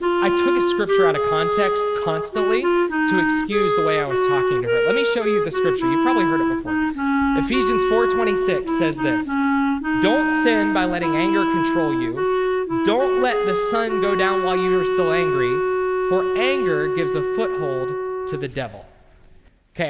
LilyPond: \new Staff \with { instrumentName = "clarinet" } { \time 4/4 \tempo 4 = 104 f'4. g'8 gis'2 | fis'8 f'8 dis'4 gis'4 fis'4 | ais'4 gis'8 fis'8 e'4. dis'8 | cis'4 fis'2 e'8 dis'8 |
cis'4 dis'2 e'4~ | e'4 fis'4 e'8 fis'8 gis'4 | fis'1~ | fis'1 | }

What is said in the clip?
I took a scripture out of context constantly to excuse the way I was talking to her. Let me show you the scripture. You've probably heard it before. Ephesians 4:26 says this: "Don't sin by letting anger control you. Don't let the sun go down while you are still angry, for anger gives a foothold to the devil." Okay,